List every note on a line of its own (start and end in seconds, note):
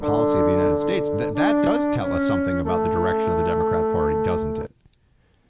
0.00 1.33 D3
1.33 1.99 D4
1.99 2.64 C#4
2.64 4.64 A3